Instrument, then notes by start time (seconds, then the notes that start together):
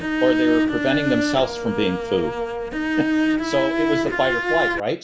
cello
0.00 D#4
0.68 D4
1.39 A#3
2.72 D#4
3.38 E4
4.10 F4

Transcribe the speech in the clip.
or they were preventing themselves from being food. so it was the fight or flight, right?